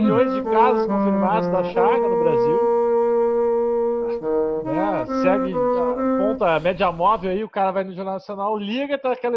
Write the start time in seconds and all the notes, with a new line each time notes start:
0.00 C4
0.43 A3
0.86 G3
1.29 F3
1.73 A#3
4.20 D#3
4.63 D#4
5.06 C4
5.51 B3
5.94 C4